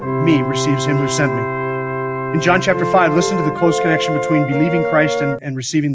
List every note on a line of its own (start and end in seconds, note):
0.00 2.70 C3
0.00 2.70 E4
0.00 2.67 G4
0.00 3.57 C5
2.67 4.50 F4
2.67 3.56 A4
2.73 3.15 F3
3.15 3.59 G3
3.57 4.49 A3
3.57 4.49 C5
3.57 5.36 F5
4.49 5.38 A#3
4.49 5.39 A#4
4.49 5.38 C#5